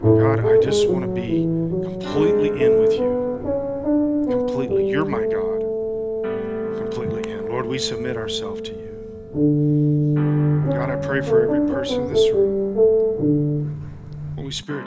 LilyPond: \new Staff \with { instrumentName = "tuba" } { \time 4/4 \tempo 4 = 141 a,4 a8 gis8 fis4 e4 | fis4 gis4 a4 b4 | cis'4 d'4 b4 g4 | a1~ |
a1~ | a2 d2~ | d4 cis'4. a8 d'8 cis'8 | b8 a8 g4 a4 d4 | }